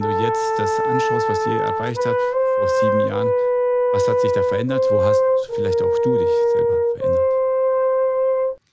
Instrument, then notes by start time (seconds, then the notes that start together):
horn
0.00 A4
1.95 B4
2.32 C5
3.11 B4
4.67 C5
5.48 A#4
6.99 C5